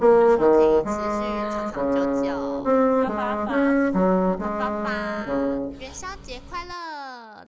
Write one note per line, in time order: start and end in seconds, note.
0.00 0.38 A#3
0.38 0.82 D#3
0.84 1.72 G#3
1.74 2.62 C#3
2.64 3.06 C4
3.06 3.48 G#3
3.48 3.92 C#4
3.93 4.37 F#3
4.38 5.25 G#3
5.25 5.69 C#3